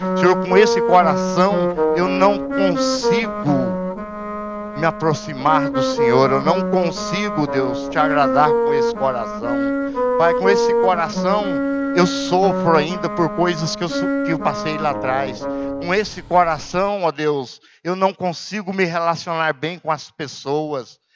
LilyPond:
\new Staff \with { instrumentName = "bassoon" } { \time 4/4 \tempo 4 = 121 fis4 ais4 fis4 f8 dis8 | cis4 cis'8 c'8 ais8 gis8 fis4 | gis2. cis'8 c'8 | ais8 gis8 fis4 gis4 cis4 |
cis'8 c'8 ais4 gis4 cis'4 | b4 ais4 gis8 fis8 cis'4~ | cis'4 fis4 gis2 | cis'4 gis4 gis,4 cis4 | }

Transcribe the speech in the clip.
Senhor, com esse coração eu não consigo me aproximar do Senhor, eu não consigo, Deus, te agradar com esse coração. Pai, com esse coração eu sofro ainda por coisas que eu, que eu passei lá atrás. Com esse coração, ó Deus, eu não consigo me relacionar bem com as pessoas.